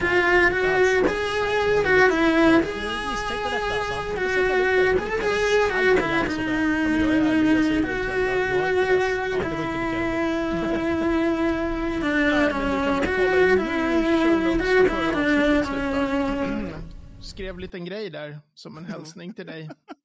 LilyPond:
\new Staff \with { instrumentName = "cello" } { \time 4/4 \tempo 4 = 115 f'4 fis'4 gis'4. fis'8 | e'4 gis'2. | fis'4. gis'16 a'16 gis'4 fis'8 e'8 | dis'2. fis'4~ |
fis'2 e'2~ | e'2. d'4 | cis'4 fis'4 e'2 | fis'8 e'8 d'4 cis'2 | }